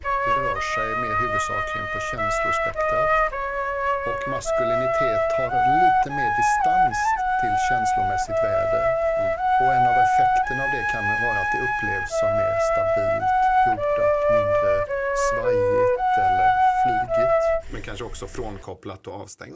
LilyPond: \new Staff \with { instrumentName = "flute" } { \time 4/4 \tempo 4 = 109 cis''4 dis''2. | e''4 dis''4 cis''2 | e''2 fis''4 gis''4 | fis''8 gis''16 a''16 fis''2 e''4~ |
e''4 fis''2 gis''4~ | gis''2 e''2 | fis''4 d''2 cis''4 | b'4 fis''2 e''4 | }